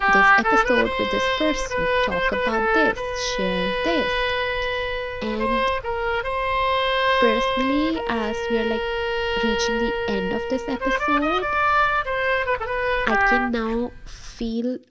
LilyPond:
\new Staff \with { instrumentName = "oboe" } { \time 4/4 \tempo 4 = 142 g'4 a'8 b'8 c''2 | b'4 c''8 b'8 a'4 b'4~ | b'1~ | b'8. c''4 ais'4 c''4~ c''16~ |
c''2~ c''8. ais'4~ ais'16~ | ais'1~ | ais'4. c''8 d''8 dis''8 d''4~ | d''8 c''4 b'16 a'16 b'4 g'4 | }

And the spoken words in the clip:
this episode with this person, talk about this, share this. And personally, as we are like reaching the end of this episode, I can now feel